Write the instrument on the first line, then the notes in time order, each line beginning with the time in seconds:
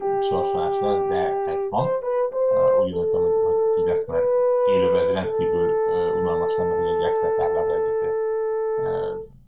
horn
0.00 G4
1.76 C5
2.02 B4
2.32 C5
2.92 A4
4.07 B4
5.21 A4